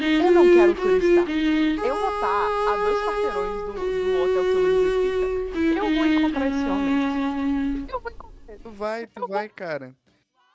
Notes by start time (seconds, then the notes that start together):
0.00 D#4
0.23 F4
0.78 F#4
1.00 F4
1.27 D#4
1.77 G#4
3.76 F#4
5.54 E4
5.81 D#4
6.33 C#4